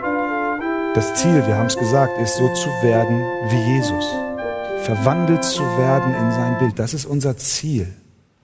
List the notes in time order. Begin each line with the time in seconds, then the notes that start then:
0.00 D4 F4 B4 F5
0.28 A4
0.60 E4 G4 G5
1.16 C4 C5
1.75 F4 A5
2.35 F3
2.92 F4
3.52 E4
3.79 D4 D5
4.11 C4
4.37 A#3 G5
4.67 G3
4.94 C4 E4 C5
5.54 F3 F4 A5
6.12 E4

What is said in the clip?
Das Ziel, wir haben es gesagt, ist so zu werden wie Jesus. Verwandelt zu werden in sein Bild. Das ist unser Ziel.